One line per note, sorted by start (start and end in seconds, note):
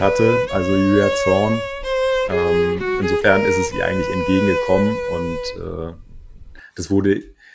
0.00 0.47 B4
0.47 1.83 C#5
1.83 2.29 C5
2.30 2.77 G#4
2.79 3.02 F#4
3.02 3.23 G#4
3.23 3.70 A#4
3.71 5.57 B4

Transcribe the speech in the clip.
hatte, also Julia Zorn. Ähm, insofern ist es ihr eigentlich entgegengekommen und äh, das wurde